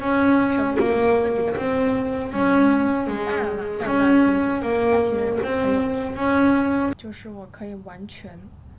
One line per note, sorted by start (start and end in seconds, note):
0.00 0.77 C#4
0.79 1.56 A#3
1.56 2.32 C4
2.32 3.07 C#4
3.07 3.84 G#3
3.86 4.62 C#4
4.62 5.38 A#3
5.43 6.16 C4
6.16 6.93 C#4